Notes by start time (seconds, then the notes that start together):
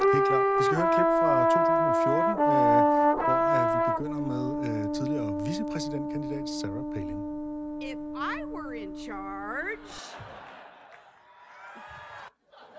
0.00 G4
0.76 E4
2.36 D4
3.20 E4
3.98 D4